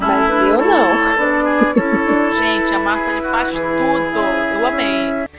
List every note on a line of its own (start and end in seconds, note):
0.00 1.15 A3
0.00 0.29 C#4
0.00 0.59 E4
0.00 0.27 A4
0.27 0.57 D4
0.27 0.57 B4
0.57 1.16 E4
0.57 1.44 A4
0.57 1.17 C#5
1.15 1.74 B3
1.15 1.75 D4
1.15 1.75 D5
1.44 1.73 G#4
1.75 2.05 C#4
1.75 5.26 E4
1.75 2.93 A4
1.75 2.33 C#5
2.05 2.33 D4
2.33 3.50 E4
2.33 4.11 B4
2.93 3.22 G#4
3.22 3.52 F#4
3.52 4.11 E3
3.52 5.26 G#4
4.11 4.71 C#3
4.11 5.26 E5
4.71 5.26 C#4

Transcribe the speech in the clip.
Mas eu não. Gente, a Márcia ele faz tudo. Eu amei.